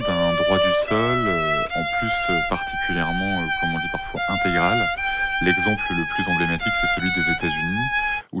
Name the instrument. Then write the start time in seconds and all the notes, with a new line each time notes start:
violin
0.00 D5
0.87 E5
1.69 F5
2.53 G5
4.15 F5
4.97 G5
5.76 G#5
6.59 F5
6.99 F#5
7.40 G#5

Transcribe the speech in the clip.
d'un droit du sol, euh, en plus particulièrement, euh, comme on dit parfois, intégral. L'exemple le plus emblématique, c'est celui des États-Unis, où